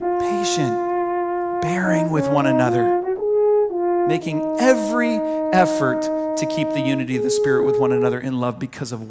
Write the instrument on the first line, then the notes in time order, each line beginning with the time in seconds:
horn
0.00 F4
1.83 D#4
2.13 C#4
2.39 D#4
2.65 F4
3.03 F#4
3.18 G#4
3.69 F4
4.20 D#4
7.10 G#4